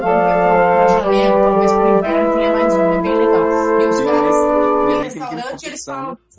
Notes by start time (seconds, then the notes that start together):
0.00 F3 A4 D5 F5
0.53 C5
1.01 G3 G4 B4 D5
1.53 A4
2.01 G#3 E4 B4 E5
3.02 A3 A4 C5
4.02 B3 D4 D5
4.52 G#4